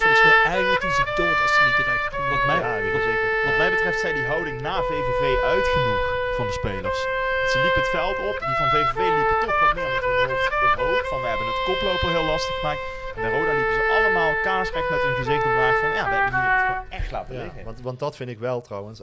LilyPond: \new Staff \with { instrumentName = "oboe" } { \time 4/4 \tempo 4 = 114 a'4 b'8 cis''8 d''2 | cis''4 a'2.~ | a'4 b'2.~ | b'4 c''2. |
e''4 a'4 d''8 c''8 b'8 c''8 | d''8 b'8 c''2.~ | c''4 a'2. | b'4 a'4. g'8 fis'4 | }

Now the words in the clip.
Volgens mij ergert hij zich dood als hij niet direct promoot. Wat mij- ja, weet wat- zeker. Wat mij betreft zei die houding na VVV uit genoeg van de spelers. Dus ze liepen het veld op. Die van VVV liepen toch wat meer met hun hoofd omhoog. Van we hebben het koploper heel lastig gemaakt. En bij Roda liepen ze allemaal kaarsrecht met hun gezicht omlaag van... Ja, we hebben hier het gewoon echt laten Ja, liggen. want, want dat vind ik wel trouwens.